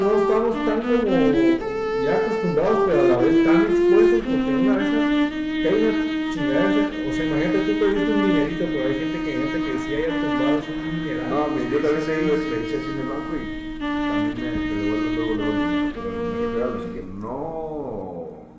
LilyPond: \new Staff \with { instrumentName = "viola" } { \time 4/4 \tempo 4 = 113 g'4 d'8 b8 c'8 e'8 a'4~ | a'4 g'8 f'8 e'4 f'4 | c'4 d'4 dis'2 | d'4 dis'2 d'4 |
dis'2. d'4 | dis'1~ | dis'2 d'4 dis'4~ | dis'4 d'4 ais2 | }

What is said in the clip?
no, estamos tan como ya acostumbrados, pero a la vez tan expuestos, porque en una de esas que hay una chingada, esa- o sea, imagínate, tú perdiste un dinerito, pero hay gente que, gente que sí haya tumbado, es un dineral. No, mi- Sí, yo también he tenido experiencia así en el banco y también me te devuelven luego, luego el dinero. Pero me refiero a los que no